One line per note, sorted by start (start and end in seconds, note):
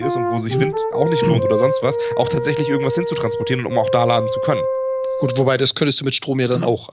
0.00 0.44 F4
0.49 0.72 G4
0.72 0.91 A4
0.91 1.37 A#4
1.37 1.81 C5
1.81 3.64 A#4
3.68 5.50 C5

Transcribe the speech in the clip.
ist und wo Mhm. sich Wind auch nicht lohnt oder sonst was, auch tatsächlich irgendwas hinzutransportieren, um auch da laden zu können. Gut, wobei das könntest du mit Strom ja dann auch.